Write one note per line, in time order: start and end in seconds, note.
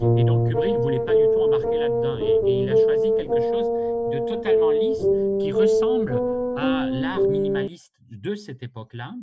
0.00 0.53 A#2
0.53 1.07 A#3
1.07 1.61 A3
1.63 2.17 A#3
2.19 2.41 A3
2.41 2.68 G3
2.69 3.23 A3
3.28 4.45 A#3
4.45 4.99 A3
5.01 5.53 G3
5.53 6.07 A3
6.09 6.60 B3
6.60 7.14 C4
7.15 7.68 G3